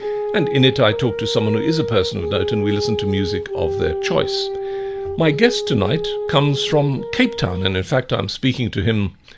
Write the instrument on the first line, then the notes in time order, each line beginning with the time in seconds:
horn
0.00 G#4
0.89 A#4
2.17 G#4
3.47 G4
5.22 G#4
6.96 A#4